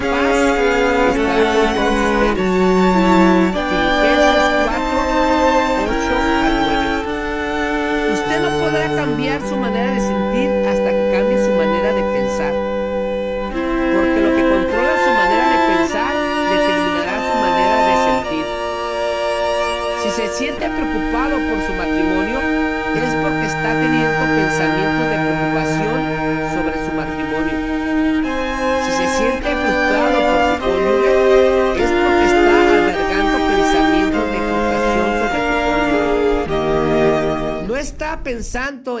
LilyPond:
<<
  \new Staff \with { instrumentName = "violin" } { \time 4/4 \tempo 4 = 51 f''4 fis''4 a''4 g''4 | a''4 g''4 fis''2 | g''1~ | g''8 a''4 ais''4 a''4 ais''8~ |
ais''4. g''2~ g''8~ | g''1 | gis''4 g''8 f''8 dis''4 f''4 | g''4 f''2 dis''4 | }
  \new Staff \with { instrumentName = "violin" } { \time 4/4 gis'4 a'8 b'8 cis''4 d''4 | c''4 ais'8 a'2~ a'8 | b'2.~ b'8 c''8~ | c''4. d''4 dis''4 d''8~ |
d''4. ais'2~ ais'8~ | ais'1 | c''4 d''4 c''4 ais'8 gis'8 | g'4 c''4 ais'8 gis'8 g'4 | }
  \new Staff \with { instrumentName = "viola" } { \time 4/4 cis'2 fis'8 e'8 d'4 | dis'4 e'4 d'2~ | d'2.~ d'8 e'8~ | e'8 f'2.~ f'8~ |
f'4. dis'2~ dis'8~ | dis'1~ | dis'4 d'4 g'4 f'4 | dis'2 d'4 ais4 | }
  \new Staff \with { instrumentName = "cello" } { \time 4/4 cis'8 b8 a8 gis8 fis4 b4 | c'4 cis'4 d'4 d4 | g2.~ g8 c'8~ | c'8 f'8 e'8 d'4 c'4 ais8~ |
ais4. dis'2 dis8~ | dis2. dis'4 | c'4 b4 c'4 d'4 | dis'4 gis4 ais4 dis4 | }
>>